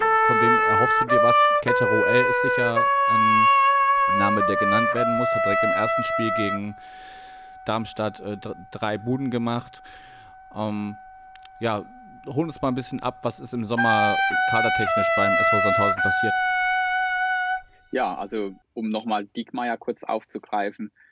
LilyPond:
\new Staff \with { instrumentName = "trumpet" } { \time 4/4 \tempo 4 = 109 a'2 d''4 b'4~ | b'4 cis''2. | d''4 e''2. | fis''1~ |
fis''1~ | fis''1~ | fis''4 g''4 fis''4 e''4~ | e''4 fis''2. | }